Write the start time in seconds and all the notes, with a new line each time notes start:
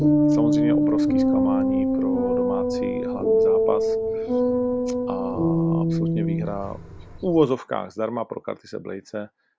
0.00 D4
1.08 C4
2.12 B3
3.22 A3
4.27 B3
5.35 E3